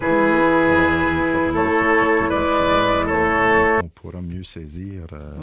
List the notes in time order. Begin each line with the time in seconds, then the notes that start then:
0.00 E3 E4 G#4 B4
1.53 A3 A4 C#5
2.29 G#3 B4 D5
3.05 A4 C#5
3.11 A3